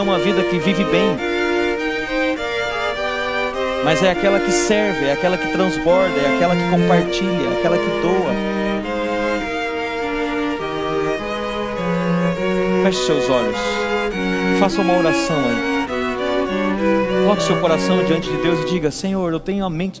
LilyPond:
<<
  \new Staff \with { instrumentName = "violin" } { \time 4/4 \tempo 4 = 102 d''4 dis''4 f''4 g''4 | f''4 g''4 dis''4 f''4 | g''2 f''4. dis''8 | d''2 dis''4 f''4~ |
f''2 dis''2 | cis''2 dis''4 f''4 | fis''4 gis''4 fis''4 e''8 d''8 | cis''8 b'8 d''4 cis''4 b'4 | }
  \new Staff \with { instrumentName = "violin" } { \time 4/4 ais'4. a'8 ais'4. c''8 | d''2 c''4 ais'4~ | ais'2 c''4 ais'8 a'8 | ais'2. c''4 |
ais'2. b'4~ | b'4 ais'4 b'2 | ais'4 cis''4. ais'8 fis'4~ | fis'8 b'4 cis''8 ais'4 fis'4 | }
  \new Staff \with { instrumentName = "viola" } { \time 4/4 f'4 dis'4 f'4 dis'4 | ais'8 gis'8 g'2 f'4 | dis'2 c'4 f'4~ | f'2 dis'2~ |
dis'4 d'4 g'4 gis'4~ | gis'4 fis'2 gis'4 | cis'4 e'4 cis'4 b8 cis'8 | d'8 e'8 fis'8 g'8 cis'8 fis'16 e'16 dis'4 | }
  \new Staff \with { instrumentName = "cello" } { \time 4/4 ais4 c'4 d'4 dis'4 | ais4 b4 c'4 d'4 | dis'2 a4 f4 | ais4 gis4 g4 gis4 |
ais2 dis4 gis4 | f4 fis4 b4 gis4 | fis4 cis'4 ais4 b4 | g4 fis8 e8 fis4 b,4 | }
>>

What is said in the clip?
uma vida que vive bem. Mas é aquela que serve, é aquela que transborda, é aquela que compartilha, é aquela que doa. Feche seus olhos e faça uma oração aí. Coloque seu coração diante de Deus e diga: Senhor, eu tenho a mente